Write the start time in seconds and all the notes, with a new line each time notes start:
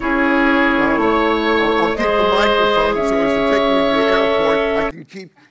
0.00 C#4 E4 G#4 C#5
0.97 A3 C#5
1.94 G#3 G#4 C5 D#5
2.94 C#4 C#5 E5
3.93 A4